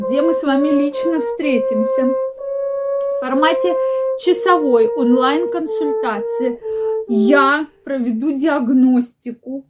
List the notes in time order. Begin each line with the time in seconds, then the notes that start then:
0.00 C5
0.44 C#5
0.91 C5
1.15 A#4
1.42 C5
2.37 C#5
3.27 C5
4.23 A#4
5.65 A4
6.11 A#4
6.61 A4
7.07 G4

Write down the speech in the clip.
где мы с вами лично встретимся в формате часовой онлайн-консультации. Я проведу диагностику